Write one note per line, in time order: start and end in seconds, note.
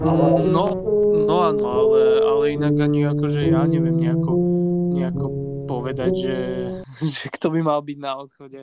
0.00 0.41 E3
0.43 0.84 F#3
0.84 1.70 G#3
1.72 2.56 A3
2.56 3.41 D3
3.42 4.28 E3
4.28 5.14 F3
5.14 6.00 C#3
6.03 6.84 F#3